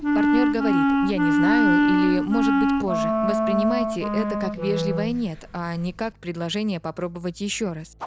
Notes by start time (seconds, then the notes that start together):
0.00 D4
0.55 C#4
1.14 D4
2.27 C#4
2.85 A3
3.98 G#3
4.53 E3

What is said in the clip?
Партнер говорит «я не знаю» или «может быть позже». Воспринимайте это как вежливое «нет», а не как предложение попробовать еще раз.